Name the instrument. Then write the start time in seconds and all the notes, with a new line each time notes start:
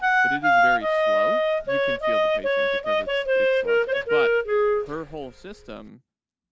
clarinet
0.00 F#5
0.41 F5
0.80 D#5
1.67 C#5
2.00 D#5
2.43 C#5
2.84 D#5
3.06 C#5
3.26 C5
3.65 A#4
3.87 C5
3.93 C#5
4.06 A#4
4.45 G#4